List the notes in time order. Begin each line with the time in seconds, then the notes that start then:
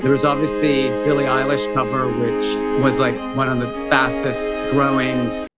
0.00 G#3 D#4 G#4 C5
2.00 D#4 G#4
2.06 C4
3.16 G#4 D#5
3.74 A#3 C#4
4.32 C4 D#4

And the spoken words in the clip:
There was obviously Billie Eilish cover, which was like one of the fastest growing,